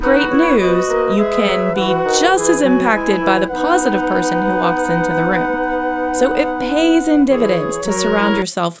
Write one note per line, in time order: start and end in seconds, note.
0.00 0.86 B3
0.00 0.29 D#4
0.00 0.59 F#4
0.00 0.29 B4
0.29 0.58 E4
0.29 0.58 C#5
0.58 1.15 F#4
0.58 7.87 B4
0.58 1.17 D#5
0.88 1.16 A#3
1.15 1.44 G#3
1.15 1.73 G#4
1.15 1.74 E5
1.44 1.74 F#3
1.74 2.03 E3
1.74 2.33 F#4
1.74 2.32 F#5
2.03 2.32 D#3
2.33 2.63 E3
2.33 2.60 G#4
2.33 3.47 G#5
2.60 2.92 F#3
2.60 2.89 F#4
2.91 3.19 G#3
2.91 3.50 E4
3.19 3.48 E3
3.47 7.28 B3
3.47 7.28 D#4
3.47 7.25 F#5
7.26 7.83 E3
7.26 7.85 G#4
7.26 8.42 C#5
7.83 8.42 F#3
7.83 8.14 F#4
7.83 8.42 A#4
8.17 8.42 E4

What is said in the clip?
great news you can be just as impacted by the positive person who walks into the room. So it pays in dividends to surround yourself